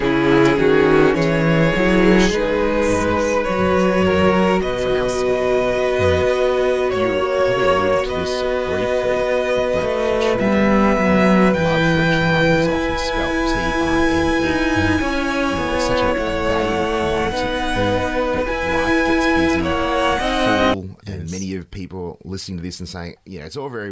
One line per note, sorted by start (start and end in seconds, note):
0.00 0.57 C#3
0.00 1.71 C#4
0.00 0.57 E4
0.00 1.14 G#4
0.57 1.14 D#3
0.57 1.15 F#4
1.14 1.72 E3
1.14 2.88 G#4
1.14 2.30 C#5
1.75 2.29 F#3
1.75 2.31 E4
2.29 3.44 G#3
2.29 3.47 D#4
2.29 3.44 B4
2.90 4.04 B4
3.44 4.61 F#3
3.44 10.38 F#4
3.44 4.59 C#5
4.04 4.62 A#4
4.61 5.76 B2
4.61 6.92 B4
4.61 6.90 D#5
5.76 6.92 B3
6.90 8.04 A#3
6.90 8.05 C#5
6.90 8.07 C#5
8.04 9.77 B3
8.04 15.00 B4
8.04 10.38 D#5
9.81 10.38 A3
10.38 10.97 G3
10.38 11.54 B3
10.38 11.53 E5
10.97 11.54 F#3
11.53 12.69 E3
11.53 17.30 E4
11.53 12.65 G5
12.65 14.42 E4
12.65 16.11 G#5
14.42 15.00 D#4
15.00 15.57 C#4
15.00 17.31 C#5
15.57 16.15 B3
16.16 17.31 A3
16.16 18.46 F#5
17.30 18.46 B3
17.30 18.46 D#4
17.30 19.62 B4
18.46 20.19 E4
18.46 19.60 E4
18.46 19.61 G#5
19.60 20.18 A#3
19.60 20.19 C#5
19.60 20.74 F#5
20.19 20.74 C4
20.19 20.74 D#4
20.19 20.74 D#5